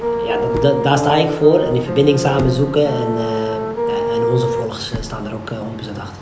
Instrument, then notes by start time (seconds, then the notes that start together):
bassoon
0.00 A#3
0.91 D3
1.39 D#3
1.85 F3
2.84 A3
3.75 A#3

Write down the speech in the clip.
ja, dat, daar sta ik voor. En die verbinding samen zoeken. En, eh, en onze volgers eh, staan er ook eh, 100% achter.